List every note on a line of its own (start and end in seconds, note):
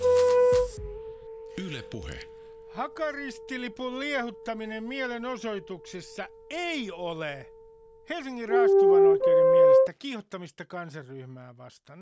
0.00 0.70 B4
0.70 8.46 A4
8.48 9.19 G4
9.20 9.87 C5